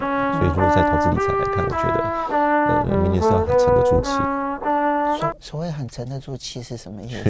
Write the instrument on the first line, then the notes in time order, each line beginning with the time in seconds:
trombone
0.00 C#4
0.58 D4
1.15 G4
1.71 E4
2.30 D4
2.87 G3
3.19 A3
3.46 B3
4.03 C#4
4.64 D4
5.19 E4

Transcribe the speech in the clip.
啊。所以如果在投资理财来看，我觉得。呃，明年是要很沉得住气的。所所谓很沉得住气是什么意思？